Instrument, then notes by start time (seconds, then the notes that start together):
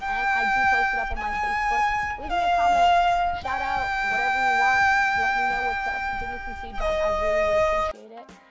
violin
0.00 G5
1.16 G#5
2.29 F5
3.42 G5
6.80 D#5